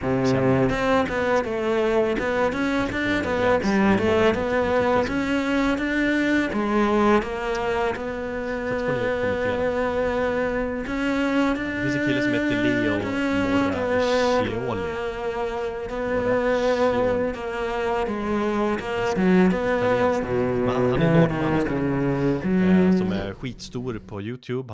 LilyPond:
\new Staff \with { instrumentName = "cello" } { \time 4/4 \tempo 4 = 83 c4 c'8 b8 a4 b8 cis'8 | d'8 b8 g8 a8 b4 cis'4 | d'4 gis4 ais4 b4~ | b2. cis'4 |
d'2 cis'4 b4 | ais2 b2 | ais4 gis4 ais8 fis8 b4 | b,4 e8 dis8 cis4 fis4 | }